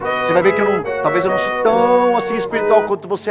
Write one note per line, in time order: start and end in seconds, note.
0.00 0.42 B3
0.00 0.41 F#4
0.00 0.80 B4
0.00 0.40 D#5
0.40 0.83 G#3
0.40 0.85 G#4
0.40 0.82 E5
0.83 1.25 A#3
0.83 2.50 F#4
0.83 1.46 C#5
0.83 1.05 F#5
1.05 1.26 E5
1.26 1.68 B3
1.26 1.66 D#5
1.47 2.10 B4
1.66 2.52 F#3
1.66 2.50 C#5
2.11 2.52 A#4
2.50 2.91 G#3
2.50 2.91 D#4
2.50 2.91 G#4
2.50 2.91 B4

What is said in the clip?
Você vai ver que eu não, talvez eu não sou tão assim espiritual quanto você